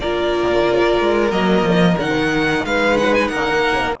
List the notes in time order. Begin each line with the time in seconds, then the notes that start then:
0.00 A#3 F4 A#4 D5
1.00 G#3
1.30 F#3 A#3 D#5
1.62 F3
1.99 D#3 D#4 F#5
2.64 G#3 B4 F5
2.97 F#5
3.13 G#5
3.27 A#3 A#4 F#5